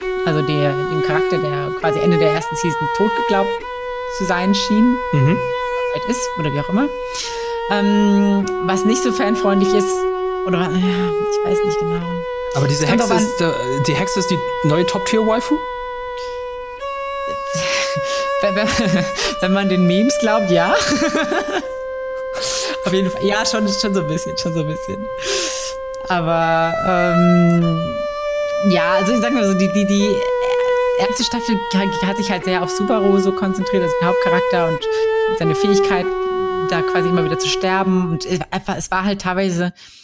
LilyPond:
\new Staff \with { instrumentName = "violin" } { \time 4/4 \tempo 4 = 50 fis'4. gis'8 ais'4 b'4~ | b'2 ais'4 fis'4~ | fis'4 gis'4 b'2~ | b'2 cis''2 |
d''2 c''2~ | c''2 e''4 d''4~ | d''4 b'4 ais'4 fis'4 | b'4 a'8 g'8 fis'2 | }